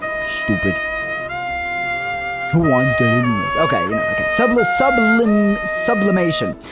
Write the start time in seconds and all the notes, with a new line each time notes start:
0.01 D#5
1.29 F5
2.62 D#5
3.23 C#5
3.90 D#5
4.57 F5
5.24 D#5